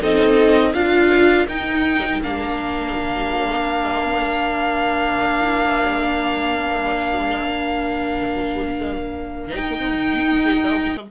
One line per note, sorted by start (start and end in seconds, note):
0.00 0.73 C4
0.00 0.73 D#4
0.00 0.73 A4
0.00 0.73 D#5
0.73 1.46 D4
0.73 1.46 F4
0.73 10.97 A#4
0.73 1.46 F5
1.47 2.21 D#4
1.47 2.21 G5
2.22 9.52 A#3
2.22 9.50 D4
2.22 9.54 F5
9.50 10.96 D#4
9.50 10.97 D#4
9.50 10.97 G5